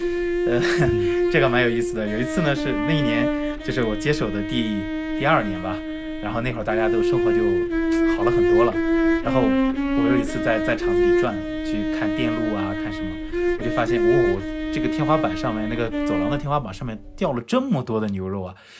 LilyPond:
\new Staff \with { instrumentName = "viola" } { \time 4/4 \tempo 4 = 117 f'1 | dis'4 d'2 dis'4~ | dis'1~ | dis'4 f'2 e'4 |
f'4 e'4 c'4 cis'4 | dis'4 f'4 dis'2~ | dis'2 f'8 dis'8 f'4 | dis'2. d'4 | }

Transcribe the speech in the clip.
呃，这个蛮有意思的。有一次呢，是那一年，就是我接手的第第二年吧，然后那会儿大家都生活就好了很多了，然后。我有一次在在厂子里转，去看电路啊，看什么，我就发现，哇，我这个天花板上面那个走廊的天花板上面掉了这么多的牛肉啊！